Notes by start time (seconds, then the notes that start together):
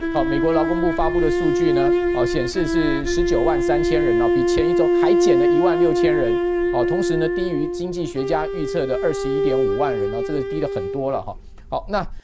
0.00 E4
1.00 F4
2.54 E4
3.04 F4
8.15 G4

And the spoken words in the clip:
好，美国劳工部发布的数据呢，哦显示是十九万三千人哦，比前一周还减了一万六千人。哦，同时呢，低于经济学家预测的二十一点五万人哦，这个低了很多了哈。好，那